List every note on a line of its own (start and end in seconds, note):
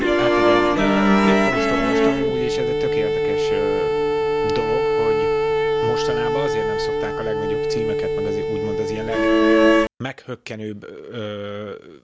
0.00 0.76 A#3
0.00 1.53 D4
0.00 0.76 F4
0.06 0.76 D5
0.76 1.52 G3
0.76 1.53 A#4
0.76 2.27 E5
1.53 2.29 A3
1.53 2.27 C#4
1.53 9.87 A4
2.27 9.12 D3
2.27 9.11 D4
2.27 9.10 F#5
9.11 9.87 A3
9.11 9.87 E4
9.11 9.87 C#5